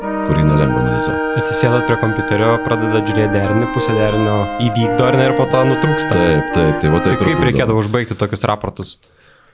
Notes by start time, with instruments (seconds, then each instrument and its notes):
0.00 bassoon G3, clarinet D#4, oboe A#4, flute D#5
0.67 bassoon D#3, flute G5
2.74 bassoon D#4
3.07 bassoon D4
3.40 bassoon C4, oboe C5
3.74 bassoon A#3
4.09 bassoon G#3, flute F5
4.78 bassoon A#3, clarinet D4, oboe A#4
5.45 bassoon D#3, clarinet D#4, flute G5
6.11 bassoon D#4
6.48 bassoon D4, clarinet F4
6.83 bassoon C4, clarinet D#4, oboe D#5
7.17 clarinet F4, flute G#5